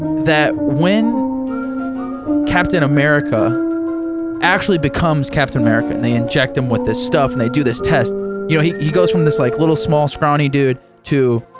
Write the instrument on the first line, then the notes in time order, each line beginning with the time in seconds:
tuba
0.00 D#4
0.56 D4
1.12 C4
2.25 D4
3.33 E4
4.43 C#4
5.56 D4
6.15 C#4
6.66 B3
7.79 G3
8.90 A3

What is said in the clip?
that when Captain America actually becomes Captain America and they inject him with this stuff and they do this test, you know, he, he goes from this like little small scrawny dude to